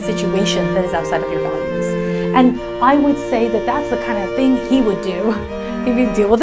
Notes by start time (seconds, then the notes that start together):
0.00 F3 F4 A#4 D5
0.82 D#3 G4 C5
1.67 F3 F4 A4
2.52 A#2 A#4 D5
4.63 G#3
5.47 G3 A#3 D#5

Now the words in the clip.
situation that is outside of your values. Mm-hmm. And I would say that that's the kind of thing he would do. Mm-hmm. He would deal with